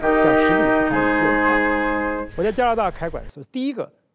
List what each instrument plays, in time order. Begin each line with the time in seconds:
0.00 bassoon D#3, clarinet D#4, oboe G4, flute D#5
0.90 bassoon G#3, oboe G#4, flute C5